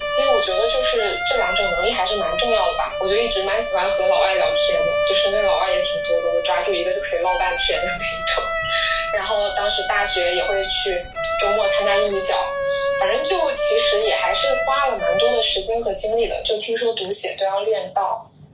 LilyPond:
\new Staff \with { instrumentName = "violin" } { \time 4/4 \tempo 4 = 124 d''4 dis''4 f''2 | dis''2 d''2~ | d''1~ | d''2. g''4 |
f''8 e''2~ e''8 fis''4~ | fis''2. e''4 | d''4 cis''2. | d''4 e''2 d''4 | }